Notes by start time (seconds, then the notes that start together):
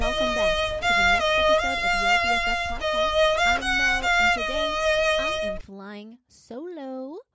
0.01 D#5
0.81 F5
1.19 D#5
1.59 F5
2.81 D#5
3.37 F5
3.61 F#5
4.02 F5
4.37 D#5